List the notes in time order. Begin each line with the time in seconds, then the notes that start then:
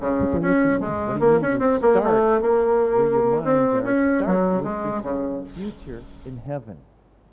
0.00 C#3
0.41 C#4
0.80 G#3
1.19 A#3
1.41 C#4
1.59 C4
1.81 A#3
2.03 A3
2.41 A#3
3.44 C4
3.83 C#4
4.26 F#3
4.63 G#3
5.03 C#3